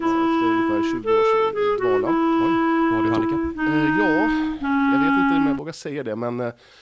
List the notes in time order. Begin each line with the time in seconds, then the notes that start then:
0.00 E4
1.03 A4
1.53 G#4
1.78 F#4
2.03 E4
3.54 D#4
4.61 C#4